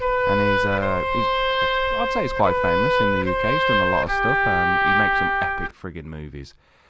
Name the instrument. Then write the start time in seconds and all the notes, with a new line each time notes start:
oboe
0.00 B4
0.80 C5
2.44 B4
3.25 C5
4.07 G4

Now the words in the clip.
and he's uh he's I'd say he's quite famous in the UK. He's done a lot of stuff. Um, he makes some epic friggin' movies.